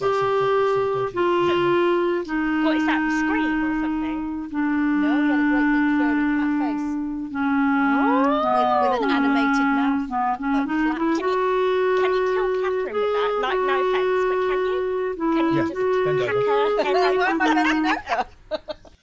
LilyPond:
\new Staff \with { instrumentName = "clarinet" } { \time 4/4 \tempo 4 = 107 g'2 f'2 | dis'1 | d'1~ | d'4 cis'2 b4 |
cis'2 b8 cis'8 dis'8 e'8 | fis'2. gis'4 | fis'2. e'4 | fis'4 gis'4 fis'8. e'16 dis'4 | }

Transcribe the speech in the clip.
By some some dodgy. What is that? The Scream or something? No, he had a great big furry cat face. Oh. With, with an oh! animated mouth, like flapped. Can you can you kill Catherine with that? Like, no offense, but can you? Can you Yeah, just bend hack over. her head over? Why am I bending over?